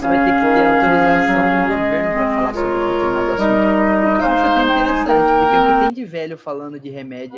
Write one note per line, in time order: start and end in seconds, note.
0.00 0.40 C#3
0.00 2.10 C#4
0.00 2.54 G#4
0.00 1.68 F5
0.40 0.83 D#3
0.84 1.26 F3
1.27 1.69 F#3
1.68 3.37 G#3
1.68 2.53 D#5
2.10 2.52 C4
2.53 3.37 F4
2.53 4.19 A#4
2.53 3.38 C#5
3.37 4.22 G3
3.37 5.48 D#4
3.37 4.21 D#5
4.19 5.06 G#3
4.19 5.04 C5
4.19 4.63 F5
4.67 4.86 G5
4.86 5.07 G#5
5.06 5.90 A#3
5.06 5.90 A#4
5.06 5.90 G5
5.48 5.90 C4